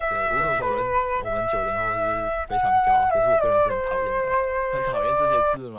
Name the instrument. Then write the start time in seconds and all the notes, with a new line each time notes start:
flute
0.00 E5
0.61 B4
1.23 E5
2.49 F#5
3.11 E5
3.40 D5
3.69 C5
4.93 D5